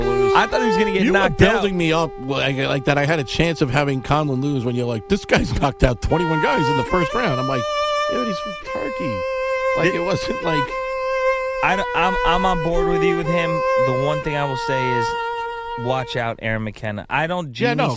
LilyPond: \new Staff \with { instrumentName = "violin" } { \time 4/4 \tempo 4 = 118 g'4 a'4 g'2~ | g'1~ | g'1 | ais'4. c''8 d''2~ |
d''4 c''2.~ | c''8 b'8 c''2 b'4~ | b'4 g'4 c''2 | ais'1 | }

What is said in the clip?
lose. I thought he was going to get you were knocked building out. me up like, like that. I had a chance of having Conlon lose when you're like, this guy's knocked out 21 guys in the first round. I'm like, yeah, but he's from Turkey. Like Did- it wasn't like I, am I'm on board with you with him. The one thing I will say is, watch out, Aaron McKenna. I don't yeah, genie no.